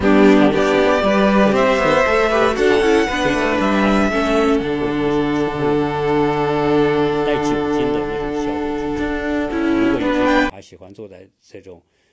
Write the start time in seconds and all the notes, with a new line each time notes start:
0.00 G3 B3 D4 G4
0.51 B3 D4 G4 D5
1.00 G3 G4 B4
1.52 C4 C5 E5
1.78 B3
2.06 A3 A4
2.29 G4 B4
2.52 D4 F#4 A4 F#5
2.80 C#4 E4
3.07 B3 D4 B4
3.33 A3
3.59 G3 E5
4.10 A3 C#4 A4
4.58 D3 D4 F#5
8.98 D4
9.51 C#4 E4
9.98 B3 D4 B4
10.25 G5